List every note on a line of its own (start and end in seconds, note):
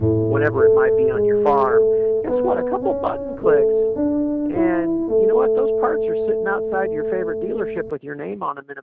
0.00 0.56 A2
0.56 1.12 A3
1.12 1.68 G#3
1.68 2.25 A3
2.28 2.81 B3
2.81 3.38 C#4
3.42 3.95 A3
3.95 4.52 D4
4.55 5.08 E4
5.08 7.91 A3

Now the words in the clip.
whatever it might be on your farm. Guess what? A couple button clicks and you know what? Those parts are sitting outside your favorite dealership with your name on them in a